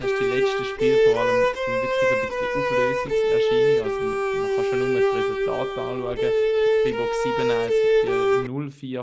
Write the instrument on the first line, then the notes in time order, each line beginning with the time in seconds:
violin
0.01 G4
0.78 A4
1.15 B4
1.55 C5
2.29 B4
3.09 A4
3.83 G4
6.16 A4
6.92 A#4
7.68 A4
8.06 G4